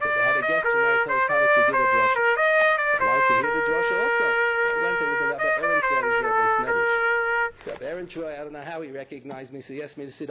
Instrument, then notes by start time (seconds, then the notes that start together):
trumpet
0.00 D5
0.41 D#5
0.64 A#4
1.08 C5
1.28 D5
1.72 C5
2.15 A#4
2.36 D#5
2.77 D5
3.00 C5
3.42 A#4
5.38 D#5
5.62 D5
5.82 C5
6.02 A#4
6.23 A4
6.67 A#4